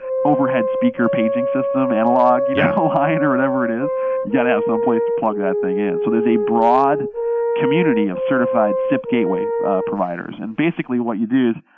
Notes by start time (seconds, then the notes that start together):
0.00 C5
0.94 C#5
3.79 C5
4.29 A#4
5.26 G#4
7.13 A#4
8.12 C5
9.04 A#4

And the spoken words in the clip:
overhead speaker paging system, analog, you Yeah. know, line or whatever it is. You got to have some place to plug that thing in. So there's a broad community of certified SIP gateway uh, providers, and basically what you do is